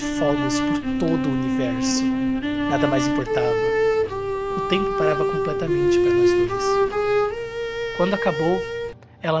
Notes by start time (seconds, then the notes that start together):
0.00 D4
0.82 C4
2.42 D4
3.26 A4
4.09 G4
5.66 F4
6.48 G4
6.91 G#4
7.30 A#4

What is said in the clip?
fogos por todo o universo. Nada mais importava. O tempo parava completamente para nós dois. Quando acabou, ela